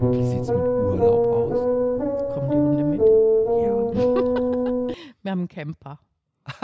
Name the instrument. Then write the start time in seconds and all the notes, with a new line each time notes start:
tuba
0.00 B2
0.47 B3
0.98 A#3
1.49 B3
1.99 C#4
2.48 D4
2.98 A3
3.45 A#3
3.95 B3